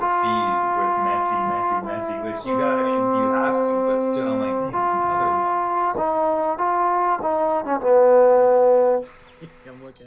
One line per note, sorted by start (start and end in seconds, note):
0.00 1.83 F4
1.83 2.44 E4
2.44 4.72 C4
4.72 5.95 F4
5.97 6.57 D#4
6.57 7.19 F4
7.22 7.64 D#4
7.64 7.80 C#4
7.80 9.03 B3